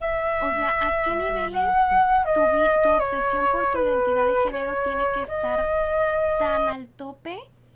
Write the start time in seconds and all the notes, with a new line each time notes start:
0.00 E5
1.51 F#5
2.25 D#5
2.99 C#5
3.74 B4
4.51 C#5
5.27 D#5